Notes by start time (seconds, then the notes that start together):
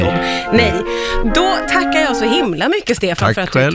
0.00 F3 C4 A4 F5
0.42 A3 F4 C5
0.83 A#3 A#4 C#5
1.05 F#4
1.24 C4 D#4 G#4 D#5
1.64 C#4 F5
2.06 A#3 A#4 G5